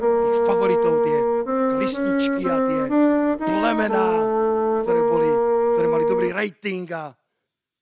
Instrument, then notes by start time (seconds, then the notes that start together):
bassoon
0.00 A#3
1.44 C4
1.92 C#4
2.43 C4
2.88 D4
3.39 D#4
3.88 A3
4.84 A#3